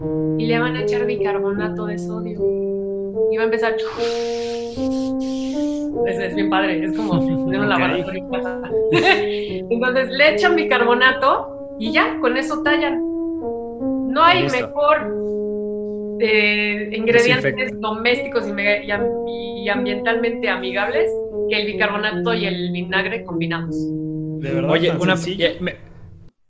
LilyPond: \new Staff \with { instrumentName = "tuba" } { \time 4/4 \tempo 4 = 76 dis4 gis8 g8 f4 g4 | a4 ais4 c'4 d'8 ais8 | dis'4 c'4 cis'8 b8 a8 gis8 | fis4 gis4 cis'4 dis'4 |
e'4 ais8 c'8 cis'4 gis4~ | gis2. cis'4 | ais4 b4. a8 gis8 fis8 | f4 fis8 e8 dis4 e4 | }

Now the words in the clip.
Y le van a echar bicarbonato de sodio. Y va a empezar... Es, es bien padre, es como tener un okay. laboratorio en casa. Entonces le echan bicarbonato y ya, con eso tallan. No hay Listo. mejor eh, ingredientes domésticos y, y, ambientalmente amigables que el bicarbonato y el vinagre combinados. De verdad. Oye, una, me,